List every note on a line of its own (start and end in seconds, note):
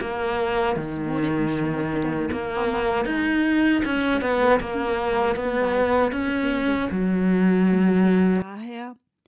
0.00 0.76 A#3
0.76 2.29 D#3
2.31 3.05 A#3
3.05 3.82 D#4
3.84 4.21 C#4
4.21 4.59 B3
4.60 5.35 A#3
5.35 6.12 B3
6.12 6.88 C#4
6.90 8.42 F#3